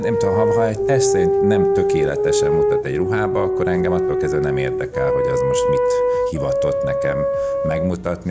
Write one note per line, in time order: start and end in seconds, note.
0.00 0.71 A#4
0.74 2.12 G4
2.12 2.82 G#4
2.84 4.92 F#4
4.92 6.33 B4
6.35 7.93 C#5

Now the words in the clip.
nem tudom, ha, ha egy test szerint nem tökéletesen mutat egy ruhába, akkor engem attól kezdve nem érdekel, hogy az most mit hivatott nekem megmutatni,